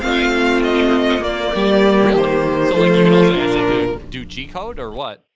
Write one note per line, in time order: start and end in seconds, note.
0.00 1.21 A3
0.00 1.19 C4
0.00 1.54 F4
0.00 0.61 F5
0.63 1.23 D#5
1.19 2.71 A#3
1.19 1.51 A#3
1.19 2.14 D5
1.54 2.14 G3
1.54 2.74 G4
2.14 2.73 D#3
2.14 3.37 C5
2.73 3.34 F3
2.73 3.34 A3
2.73 3.95 F4
3.34 3.95 A#2
3.34 3.95 D4
3.34 3.97 A#4